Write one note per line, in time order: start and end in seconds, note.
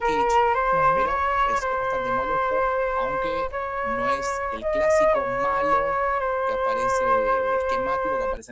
0.00 0.54 A#4
0.54 1.06 C5
1.06 1.60 C#5
1.60 3.50 C5
3.51 4.59 C#5
4.61 5.14 D#5
5.14 6.20 C#5
6.20 8.36 C5